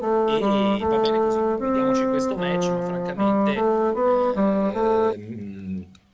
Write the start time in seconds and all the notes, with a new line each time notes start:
0.00 A3
0.39 G3
0.79 A3
1.58 C4
2.35 F3
3.16 G3
3.55 A3
3.93 B3
4.35 G3
4.73 A3